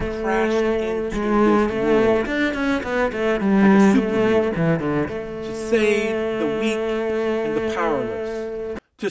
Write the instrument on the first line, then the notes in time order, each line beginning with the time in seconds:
cello
0.00 A3
1.13 G#3
1.69 A3
2.25 D4
2.54 C#4
2.83 B3
3.12 A3
3.40 G3
3.95 A3
4.55 E3
4.79 D3
5.08 A3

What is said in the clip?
crashed into this world like a superhero to save the weak and the powerless, to